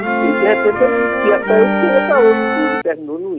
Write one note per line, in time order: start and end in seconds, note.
0.00 0.70 A3
0.00 0.74 C4
0.00 1.41 F4
0.00 0.72 F5
0.74 1.42 A#3
0.74 1.08 A#3
0.74 1.43 D5
1.08 1.43 C4
1.41 2.11 G3
1.41 2.14 D4
1.41 2.11 A#4
1.41 2.14 G5
2.11 2.81 A3
2.11 2.82 C4
2.11 2.82 A4
2.11 2.82 F#5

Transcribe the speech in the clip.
E de repente ele disse que ia sair porque ia para outro clube, terminou no